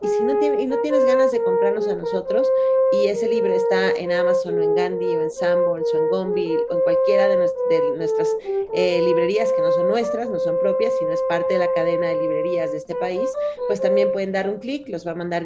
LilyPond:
\new Staff \with { instrumentName = "horn" } { \time 4/4 \tempo 4 = 135 gis'4. ais'8 c''4 ais'4 | gis'8 ais'8 c''2 ais'4~ | ais'4 c''4 gis'4 ais'4 | c''4 ais'4 gis'8 ais'8 c''4~ |
c''4 b'4 a'4 g'8 a'8 | b'4 c''4. d''8 c''4~ | c''1~ | c''4 b'8 c''8 d''8 b'8 c''4 | }